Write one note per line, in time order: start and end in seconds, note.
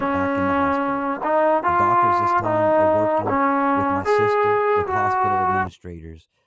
0.00 1.21 C#4
1.23 1.63 D#4
1.63 2.43 F4
2.43 3.24 D#4
3.28 4.05 C#4
4.05 4.86 G#4
4.86 5.67 F#4